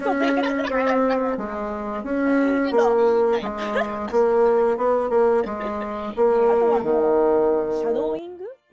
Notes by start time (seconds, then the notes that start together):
0.00 C#4
0.70 C4
1.37 G#3
2.03 C#4
2.71 A#3
3.41 G#3
4.11 A#3
4.77 B3
5.09 A#3
5.45 G#3
6.15 A#3
6.83 D#3